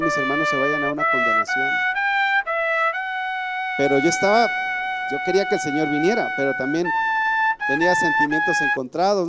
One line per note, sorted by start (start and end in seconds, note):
0.00 0.96 D5
0.98 1.46 E5
1.47 1.94 F#5
1.94 2.43 G5
2.45 2.92 E5
2.92 6.83 F#5
6.83 7.56 A5
7.59 7.80 G#5
7.80 8.28 A5
8.29 8.77 G#5